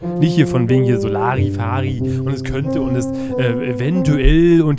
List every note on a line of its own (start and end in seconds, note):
0.01 0.67 F3
0.67 1.33 G3
1.35 1.98 G2
1.98 2.64 C3
2.64 3.29 C4
3.29 3.93 B3
3.93 4.26 C4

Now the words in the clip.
Nicht hier von wegen hier Solari, Fari und es könnte und es äh, eventuell und